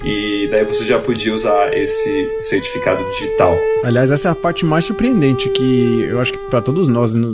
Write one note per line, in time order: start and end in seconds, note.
0.00 1.27 G#4
1.28 2.56 A4
2.56 3.21 B4
3.21 3.85 A4
3.86 7.09 G4